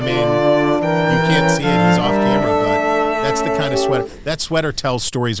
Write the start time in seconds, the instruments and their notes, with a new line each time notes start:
0.00 cello D3, horn D4, saxophone F4, violin D5
0.80 cello E3, saxophone A#4, violin G5
1.22 horn C#4
1.58 cello F3, horn D4, saxophone A4, violin F5
2.01 cello G3, saxophone A#4, violin E5
2.42 cello A3, saxophone A4
3.26 horn C#4
3.68 saxophone G4